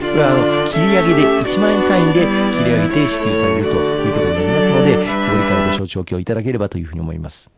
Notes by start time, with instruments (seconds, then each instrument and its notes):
0.00 cello D3, viola D4, violin F4 D5
0.71 cello A3, viola C#4, violin A4 E5
1.08 violin G4
1.43 cello B3, viola D4, violin F#4 D5
2.14 cello G3, viola B3, violin E4
2.53 cello E3
2.89 cello A3, viola A3, violin C#5
3.26 cello A2
3.61 cello D3, violin F#4 D5
3.96 violin G4
4.16 violin F#4
4.33 cello F#3, viola D4, violin A4
5.05 cello G3, violin B4 E5